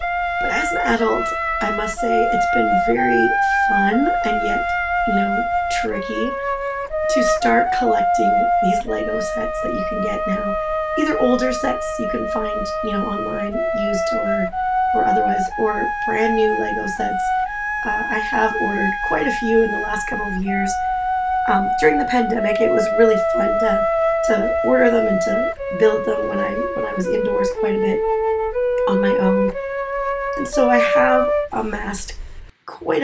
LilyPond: \new Staff \with { instrumentName = "flute" } { \time 4/4 \tempo 4 = 61 f''4 e''4 f''4 g''4 | f''2 cis''4 dis''8 f''16 fis''16 | f''4 dis''2.~ | dis''4.~ dis''16 e''4 fis''4 gis''16~ |
gis''4~ gis''16 fis''8 gis''2~ gis''16~ | gis''8. fis''2 e''4~ e''16~ | e''2 cis''4. b'8 | a'4 b'4 cis''4 d''4 | }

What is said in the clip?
But as an adult, I must say it's been very fun and yet, you know, tricky to start collecting these Lego sets that you can get now. Either older sets you can find, you know, online, used or or otherwise, or brand new Lego sets. Uh, I have ordered quite a few in the last couple of years. Um, during the pandemic, it was really fun to to order them and to build them when I when I was indoors quite a bit on my own. And so I have amassed quite